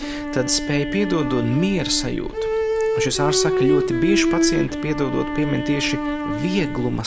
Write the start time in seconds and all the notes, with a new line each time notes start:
0.00 D4
2.33 A4
3.14 F#4
3.89 E4
4.69 D4